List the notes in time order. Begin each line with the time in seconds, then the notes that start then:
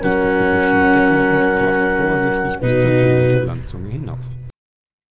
0.00 F#3 C#4 A#4 F#5
2.59 B2 D#4 F#4 B4